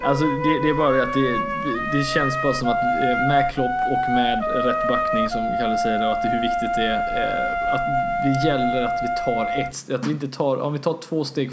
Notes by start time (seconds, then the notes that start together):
0.00 B4
0.87 C#5
1.74 D#5
2.63 F5
3.55 F#5
4.40 D#5
5.30 F5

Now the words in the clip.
Alltså det, det, är bara det att det, det känns bara som att eh, med Klopp och med rätt backning som Kalle säger och att det, hur viktigt det är eh, att det gäller att vi tar ett att vi inte tar, om vi tar två steg